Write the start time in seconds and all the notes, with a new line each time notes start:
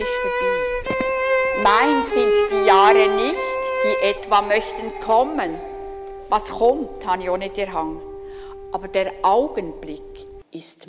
0.00 B4
0.84 C5
1.65 A#4
2.09 G#4
2.50 G4
3.34 C5
4.16 G4